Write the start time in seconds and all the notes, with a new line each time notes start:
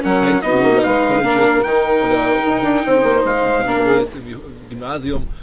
0.00 F#3 C#4 A#4 F#5
0.41 B3 D#4 F#4 D#5
0.62 A#3
0.83 G#3 B4 F5
1.23 A#3 D4 A#4
1.62 D#3 D#4 G5
2.45 D#4
2.63 D4
2.85 C4 C5
3.03 A#3
3.24 G#3 F5
3.65 A#3 D4 A#4
3.83 G#4